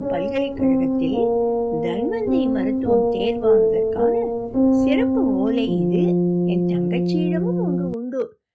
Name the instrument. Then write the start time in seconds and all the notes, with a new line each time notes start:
tuba
0.00 C#4
0.58 C4
1.13 A#3
2.26 C4
2.85 A#3
3.41 A3
3.96 A#3
4.53 C4
5.66 F3